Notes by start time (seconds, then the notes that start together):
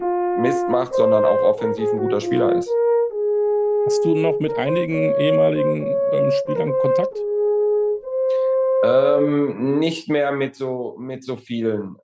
0.00 F4
0.91 C5
1.57 A#4
1.78 G#4
1.98 F#4
2.22 F4
2.66 A#4
3.10 G#4
4.45 A#4
4.65 C5
4.91 C#5
5.54 C5
5.79 C#5
6.45 C5
6.55 A#4
6.66 C5
7.11 G#4
8.02 C5